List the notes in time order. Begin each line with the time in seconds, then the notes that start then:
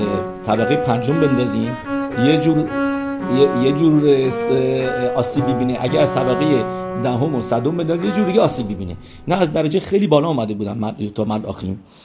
0.00 F#3
0.56 B3
1.09 C#4
1.62 D#4
1.85 C#4
2.13 B3
2.67 C#4
3.20 F#3
4.27 A#3
4.83 B3
5.37 B2
5.88 F#3
8.04 B3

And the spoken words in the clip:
طبقه پنجم بندازین یه جور یه جور آسیب ببینه اگه از طبقه دهم و صدم بنداز یه جور دیگه آسیب ببینه نه از درجه خیلی بالا آمده بودن تا مرد آخیم